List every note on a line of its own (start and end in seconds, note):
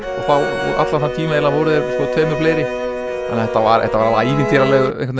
0.00 0.96 A#3
0.00 4.00 F#4
0.00 0.94 C#5
0.00 0.95 F#5
0.96 3.07 B3
0.96 4.91 B4
0.96 3.99 D#5
3.09 3.98 A#3
3.98 4.91 G#3
3.98 4.91 G#4
3.98 4.91 E5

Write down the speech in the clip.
og þá allan þann tíma eða voru þeir sko tveimur fleiri. Þannig að þetta var, þetta var alveg ævintýraleg